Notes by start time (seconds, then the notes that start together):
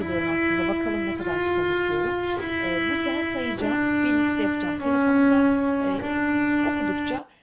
0.00 E4
1.18 F4
2.39 E4
3.59 D4
4.80 C#4
6.01 D4